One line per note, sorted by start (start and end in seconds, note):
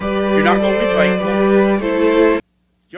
0.00 0.90 G3
0.00 0.58 G4
0.00 0.59 B4
0.00 1.81 D5
0.58 1.18 A4
0.58 1.18 C5
0.91 1.21 F#3
1.18 1.80 G3
1.18 1.79 G4
1.18 1.78 B4
1.80 2.40 A3
1.80 2.40 E4
1.80 2.40 A4
1.80 2.40 C5